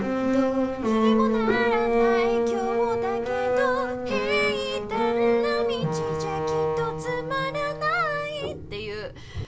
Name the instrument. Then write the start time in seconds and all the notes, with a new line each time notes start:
double bass
0.00 C4
0.82 A3
1.50 A#3
3.24 B3
4.09 G#3
4.95 A#3
5.82 D#3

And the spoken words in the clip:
どうにもならない今日だけど平坦な道じゃきっとつまらないっていう、